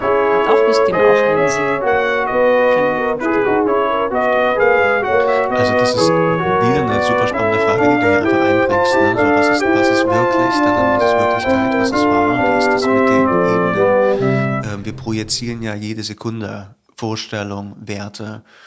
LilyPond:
<<
  \new Staff \with { instrumentName = "trumpet" } { \time 4/4 \tempo 4 = 131 cis''2 dis''4 e''4 | fis''4 dis''2 b'4 | cis''4 dis''4 f''4 fis''8 e''8 | dis''4 cis''2 d''4 |
e''4 f''4 g''4 a''4 | f''4 g''4 a''2 | g''2 f''2 | e''4 d''2 e''4 | }
  \new Staff \with { instrumentName = "horn" } { \time 4/4 gis'4 cis''4 c''4 cis''4~ | cis''4 b'4. ais'8 gis'4~ | gis'8 ais'8 b'2 cis''4 | b'2 ais'4 b'4 |
a'4. d''8 c''2 | d''4 c''2 d''4~ | d''4 c''8 ais'8 a'4 g'4~ | g'4 a'4 g'2 | }
  \new Staff \with { instrumentName = "trombone" } { \time 4/4 e'2 gis'2 | fis'2. gis'8 fis'8 | e'4 fis'4 gis'4 fis'4~ | fis'4 gis'4 fis'2 |
e'4 d'8 ais'8 g'4 f'8 g'8 | a'4 g'4 f'2~ | f'4 e'4 f'4 d'4 | c'2 b4 g4 | }
  \new Staff \with { instrumentName = "tuba" } { \time 4/4 cis'4 a4 gis4 cis'4 | ais4 b2 e'8 dis'8 | cis'4 b4 ais8 gis8 ais4 | b4 e4 fis4 b4 |
cis'4 d'4 e'4 f'8 e'8 | d'4 e'4 f'8 e'8 d'8 c'8 | ais4 c'4 d'4 b4 | c'4 f4 g4 c4 | }
>>